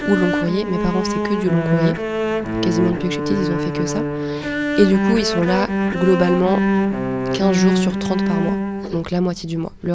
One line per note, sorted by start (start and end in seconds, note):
0.00 0.46 D4
0.46 1.45 G#3
1.45 1.95 E3
1.96 2.43 A3
2.43 2.93 A2
2.97 4.42 D3
4.42 4.92 D4
4.92 5.16 G3
5.18 5.43 A3
5.44 5.67 B3
5.67 5.92 G3
5.93 6.43 C4
6.43 6.91 G3
6.91 7.39 C3
7.39 7.89 F#3
7.92 8.91 G3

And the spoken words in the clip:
ou long courrier. Mes parents, c'est que du long courrier. Quasiment depuis que je suis petite, ils ont fait que ça. Et du coup, ils sont là, globalement, 15 jours sur 30 par mois. Donc la moitié du mois. Le